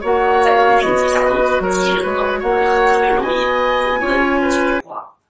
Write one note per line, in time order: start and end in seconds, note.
0.00 0.83 A#3
0.00 4.02 F#4
0.00 1.20 C#5
0.00 0.44 F#5
0.44 0.81 F5
0.81 1.60 B3
0.81 1.61 D#5
1.24 1.62 B4
1.60 2.00 F#3
1.60 2.02 A#4
1.60 2.42 C#5
2.02 2.42 G#3
2.02 2.39 B4
2.39 3.22 A#3
2.39 3.19 C#5
2.39 3.20 F#5
3.20 4.01 B3
3.20 3.99 D#5
3.20 4.80 G#5
3.99 4.80 C#4
3.99 4.80 F4
3.99 4.39 C#5
4.41 4.80 B4